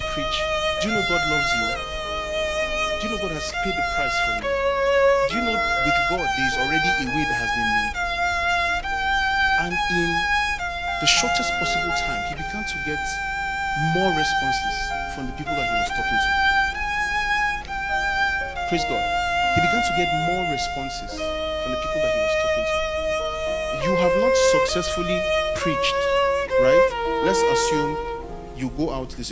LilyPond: \new Staff \with { instrumentName = "violin" } { \time 4/4 \tempo 4 = 68 dis''4 f''4 dis''2 | f''4 cis''4 f''4 g''4 | gis''4 f''4 g''4 gis''4 | f''2 g''2~ |
g''4. f''8 g''4 gis''4 | g''4 f''2. | dis''2. c''4 | dis''4 cis''4 c''8 ais'4. | }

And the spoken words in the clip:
preach. Do you know God loves you? Do you know God has paid the price for you? Do you know with God there is already a way that has been made? And in the shortest possible time, he began to get more responses from the people that he was talking to. Praise God. He began to get more responses from the people that he was talking to. You have not successfully preached, right? Let's assume you go out, there's